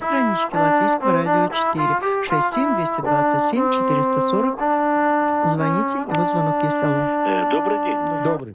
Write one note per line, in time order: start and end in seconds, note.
0.00 0.51 E4
0.53 1.00 D4
1.00 1.25 C4
1.25 1.50 D4
1.50 1.76 E4
1.77 2.01 F4
2.01 2.27 G4
2.29 2.52 F4
2.52 3.03 E4
3.05 3.55 D4
3.55 4.57 C4
4.59 5.57 D4
5.57 6.08 C#4
6.10 8.39 D4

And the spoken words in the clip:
странички Латвийского радио 4 67-227-440 Звоните, и вот звонок есть. Алло. Э, добрый день. Добрый.